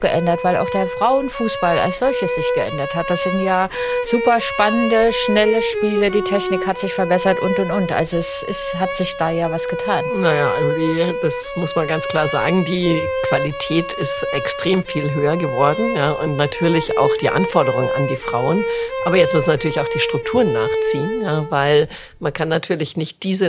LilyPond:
\new Staff \with { instrumentName = "violin" } { \time 4/4 \tempo 4 = 89 b'2 cis''4 b'4 | cis''4. b'8 ais'8 cis''4 b'8 | ais'8 gis'8 fis'4 b'2 | cis''2 b'2~ |
b'4 cis''2 c''4 | cis''2 c''2~ | c''8 ais'8 a'8 ais'8 c''4 ais'4 | c''4 ais'4 a'2 | }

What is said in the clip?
geändert, weil auch der Frauenfußball als solches sich geändert hat. Das sind ja super spannende, schnelle Spiele, die Technik hat sich verbessert und und und. Also es ist, hat sich da ja was getan. Naja, also die, das muss man ganz klar sagen, die Qualität ist extrem viel höher geworden, ja, und natürlich auch die Anforderungen an die Frauen. Aber jetzt müssen natürlich auch die Strukturen nachziehen, ja, weil man kann natürlich nicht diese